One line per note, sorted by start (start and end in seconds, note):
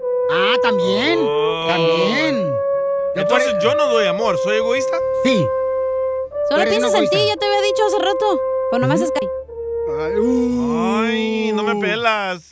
0.00 1.03 B4
1.03 1.56 A4
1.60 2.11 B4
2.11 3.15 C#5
3.15 4.19 D5
4.19 6.30 C5
6.31 7.36 D5
7.37 9.47 C5
9.48 10.53 A#4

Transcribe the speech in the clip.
Ah, también. También. Entonces yo no doy amor, ¿soy egoísta? Sí. Solo piensas en ti, ya te había dicho hace rato. Pero no me haces caer. Ay, no me pelas.